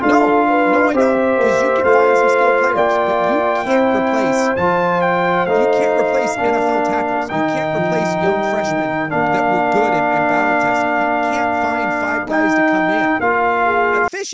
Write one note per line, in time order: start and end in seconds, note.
0.00 0.93 D4
0.00 0.91 F4
0.00 0.47 A4
0.00 0.93 F5
0.48 0.93 B4
0.93 1.37 C4
0.93 1.85 G4
0.93 2.74 C5
0.93 1.84 E5
1.37 1.82 A#3
1.83 2.74 A3
1.83 3.65 F4
1.83 2.75 F5
2.74 3.65 A#3
2.74 3.65 D5
2.74 4.56 G5
3.65 4.56 C4
3.65 4.56 E4
3.65 6.38 C5
4.56 5.46 F3
4.56 5.48 F4
4.56 5.01 A5
5.01 5.46 G5
5.46 6.37 A3
5.46 6.36 D#4
5.46 7.28 F5
6.36 7.30 A#3
6.36 7.27 D4
6.36 13.64 A#4
7.28 7.76 D#3
7.28 9.09 D#4
7.28 9.10 G5
7.76 8.21 F3
8.21 8.67 G3
8.67 9.12 D#3
9.09 12.26 A#3
9.09 12.27 D4
9.09 12.28 F5
12.26 13.17 D#4
12.26 13.20 D#4
12.26 13.20 G5
13.20 14.08 A#3
13.20 14.08 F4
13.20 14.08 F5
13.64 14.08 G#4